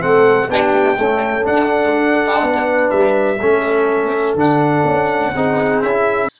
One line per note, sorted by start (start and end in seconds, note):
0.00 0.48 A3
0.00 0.48 C4
0.00 0.50 A4
0.00 0.50 F#5
0.48 0.96 B3
0.48 0.98 D4
0.48 0.98 G4
0.48 1.46 G5
0.98 1.43 A3
0.98 1.47 C#4
0.98 2.43 A4
1.43 3.37 D4
1.43 2.42 D4
1.43 2.90 F#5
2.42 2.91 B3
2.42 3.39 B4
2.90 3.40 G3
2.90 4.35 E5
3.39 4.34 A3
3.39 4.37 C#4
3.39 5.32 A4
4.34 4.83 D3
4.34 5.33 D4
4.34 5.82 F#5
4.85 5.33 C#4
5.34 5.82 C4
5.34 5.84 D#4
5.34 6.29 G#4
5.82 6.29 C#4
5.82 6.29 E4
5.82 6.29 E5